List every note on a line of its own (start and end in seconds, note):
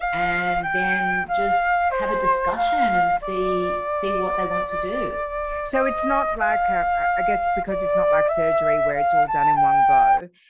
0.00 0.62 F5
0.62 1.26 G5
1.28 1.91 F5
1.91 2.54 C5
2.56 3.19 F5
3.21 5.72 D5
5.72 6.36 D#5
6.38 7.66 F5
7.67 8.28 D5
8.28 8.92 E5
8.94 9.26 F5
9.27 9.55 A5
9.55 10.19 G5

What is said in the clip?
and then just have a discussion and see see what they want to do so it's not like a, I guess because it's not like surgery where it's all done in one go.